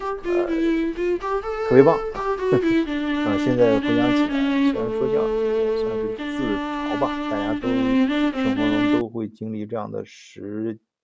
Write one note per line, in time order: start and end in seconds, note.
0.00 0.21 G4
0.24 0.47 F4
0.47 0.95 E4
0.96 1.20 F4
1.21 1.42 G4
1.42 2.14 A4
2.15 2.38 G4
2.38 2.62 F#4
2.62 2.86 E4
2.86 3.57 D4
3.58 3.82 C#4
3.82 4.29 D4
4.29 4.73 C#4
4.73 6.16 A3
6.18 7.61 D4
7.61 8.08 C4
8.08 8.32 D4
8.32 8.56 C4
8.56 9.01 D4